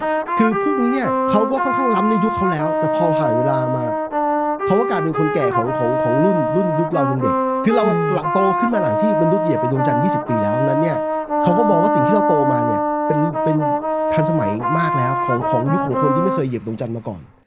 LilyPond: \new Staff \with { instrumentName = "trombone" } { \time 4/4 \tempo 4 = 117 dis'8 f'8 g'4 c'4 f'4~ | f'4 dis'2. | d'4 g'4 gis'8 g'16 f'16 dis'4~ | dis'4. cis'8 c'4 gis'4 |
f'4 dis'2 d'4 | dis'2 d'2~ | d'2 dis'8 d'8 dis'4~ | dis'8 f'4. dis'8 cis'8 c'4 | }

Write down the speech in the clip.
คือพวกนี้เนี่ยเขาก็ค่อนข้างล้ำในยุคเขาแล้ว แต่พอผ่านเวลามาเขาก็กลายเป็นคนแก่ของของของรุ่นรุ่นยุคเราเด็กๆคือเรา ละโตขึ้นมาหลังที่มนุษย์เหยียบไปดวงจันทร์20 ปีแล้วนั้นเนี่ย เขาก็มองว่าสิ่งที่เราโตมาเนี่ยเป็นเป็นทันสมัยมากแล้วของของยุคของคนที่ไม่เคยเหยียบดวงจันทร์มาก่อน